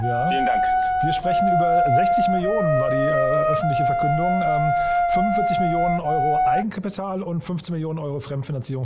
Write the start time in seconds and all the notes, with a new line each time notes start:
0.00 F#5
1.21 F5
2.41 D#5
3.60 F5
6.01 F#5